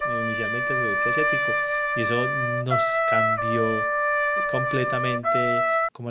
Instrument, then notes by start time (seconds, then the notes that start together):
trumpet
0.00 D5
2.69 E5
3.37 D5
5.23 E5